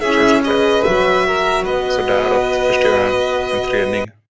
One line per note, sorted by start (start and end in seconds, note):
0.00 0.83 C#4
0.00 0.44 E4
0.00 0.41 G#4
0.00 0.41 E5
0.44 0.84 G#4
0.44 1.26 B4
0.44 0.83 D#5
0.83 1.66 F#3
0.83 4.05 F#4
0.83 1.64 E5
1.26 1.63 A#4
1.63 4.05 B3
1.63 4.05 B4
1.63 4.05 D#5